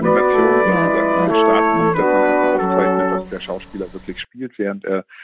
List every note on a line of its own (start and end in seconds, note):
0.00 0.32 B3
0.00 0.65 F#4
0.00 1.29 B4
0.00 1.29 D5
0.32 0.64 A3
0.66 1.27 G#3
0.66 1.95 E4
1.27 1.92 A3
1.27 1.95 A4
1.27 1.93 C#5
1.93 2.60 B3
1.93 2.58 D4
1.93 3.24 F#4
1.93 2.58 B4
2.58 3.25 F#3
2.58 3.23 C#4
2.58 3.23 A4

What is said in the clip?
Animation sozusagen. Ja, das ist der Startpunkt, mhm. dass man erstmal aufzeichnet, was der Schauspieler wirklich spielt, während er